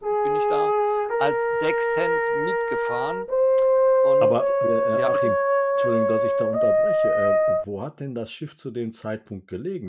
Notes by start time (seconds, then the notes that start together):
0.01 G#4
1.09 A#4
3.28 C5
4.37 C#5
6.53 D#5